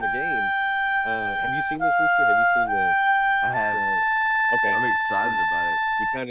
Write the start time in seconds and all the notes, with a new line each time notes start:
0.00 G5
1.79 F5
2.66 G5
3.53 A5